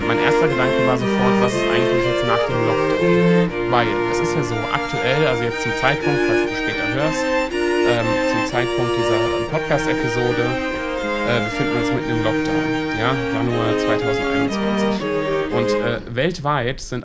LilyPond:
<<
  \new Staff \with { instrumentName = "violin" } { \time 4/4 \tempo 4 = 120 ais'4 c''4 dis''2 | d''4 c''2 ais'4~ | ais'4 f''2 g''4 | gis''4 g''4 a''4 ais''4 |
a''4 ais''2 g''4~ | g''2 f''2 | g''2. dis''4 | f''4 dis''4 cis''4 c''4 | }
  \new Staff \with { instrumentName = "violin" } { \time 4/4 f'2 ais'4 c''4~ | c''8 ais'4. a'4 f'4~ | f'4 ais'2.~ | ais'2 c''4 ais'4 |
c''4 d''2 ais'4~ | ais'4 c''2 ais'4~ | ais'2. gis'4~ | gis'4 ais'4 gis'8 g'8 gis'4 | }
  \new Staff \with { instrumentName = "viola" } { \time 4/4 d'4 c'4 g'4 f'4~ | f'8 g'16 gis'16 g'4 f'8 dis'8 d'4~ | d'2. dis'4 | f'4 dis'2 f'4 |
dis'4 f'2 dis'4~ | dis'2. d'4 | dis'2 cis'4 dis'4 | cis'4 ais4 dis'2 | }
  \new Staff \with { instrumentName = "cello" } { \time 4/4 ais4 a4 g4 a4 | ais4 dis4 f4 ais,4~ | ais,4 ais2 dis'4 | d'4 dis'8 d'8 c'4 d'4 |
c'4 ais2 dis4 | dis'8 d'8 c'8 ais8 gis4 ais4 | dis2 ais4 c'4 | cis'4 g4 dis4 gis4 | }
>>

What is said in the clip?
mein erster Gedanke war sofort, was ist eigentlich jetzt nach dem Lockdown? Weil es ist ja so, aktuell, also jetzt zum Zeitpunkt, falls du später hörst, ähm, zum Zeitpunkt dieser ähm, Podcast-Episode äh, befinden wir uns mitten im Lockdown, ja, Januar 2021. Und äh, weltweit sind